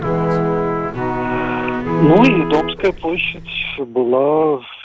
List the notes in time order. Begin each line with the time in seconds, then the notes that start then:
0.00 E3 G#3 B3 E4
0.93 B2 B3 D#4 F#4
1.83 E3 E4 G#4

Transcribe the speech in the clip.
думаете? Ну и Домская площадь была